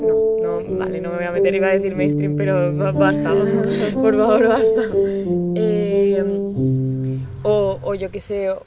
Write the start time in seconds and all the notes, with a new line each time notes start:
0.00 A3
0.68 F#3
1.33 G3
1.94 D3
2.94 D4
3.27 G3
3.94 C4
4.24 B3
4.57 A3
4.92 G3
5.24 F3
5.90 G3
6.56 C3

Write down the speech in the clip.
no, no, vale, no me voy a meter, iba a decir mainstream, pero ba- basta, por favor, basta. Eh, o, o yo qué sé,